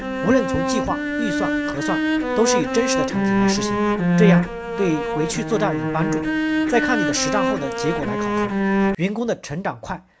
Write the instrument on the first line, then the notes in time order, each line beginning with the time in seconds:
cello
0.00 C4
0.87 D4
1.77 D#4
2.21 B3
2.64 C4
3.12 G3
3.55 G#3
3.99 F3
4.44 A#3
5.35 D#3
6.24 D#4
6.70 D4
7.14 C4
7.57 A#3
8.04 G#3
8.49 G3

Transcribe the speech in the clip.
无论从计划、预算、核算。都是以真实的场景来实行，这样对回去作战有帮助。再看你的实战后的结果来考核。员工的成长快，